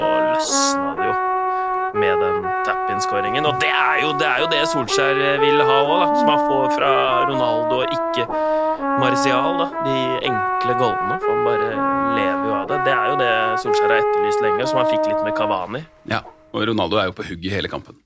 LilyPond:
\new Staff \with { instrumentName = "trombone" } { \time 4/4 \tempo 4 = 123 dis'4 cis'4 fis'2 | gis'4 fis'2.~ | fis'4 e'4 g'4 a'4 | d'2 g'8 f'8 dis'4 |
e'4 dis'4 cis'2 | e'4 fis'2 gis'4 | cis'2 fis'2 | gis'2 dis'2 | }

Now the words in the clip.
løsna det jo med den tap-in-skåringen. Og det er, jo, det er jo det Solskjær vil ha òg, som han får fra Ronaldo og ikke Marcial. da. De enkle goalene, for han bare lever jo av det. Det er jo det Solskjær har etterlyst lenge, som han fikk litt med Kavani. Ja, og Ronaldo er jo på hugget hele kampen.